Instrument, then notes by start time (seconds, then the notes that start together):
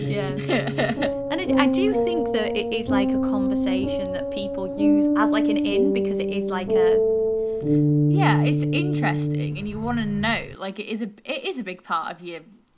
tuba
0.00 C#3
0.96 C#4
1.47 C4
1.91 A#3
2.87 C4
3.83 C#4
4.77 D4
5.71 G3
6.67 A3
7.62 D3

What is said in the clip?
Yeah. and it, I do think that it is like a conversation that people use as like an in because it is like a Yeah, it's interesting, and you want to know. Like, it is a it is a big part of your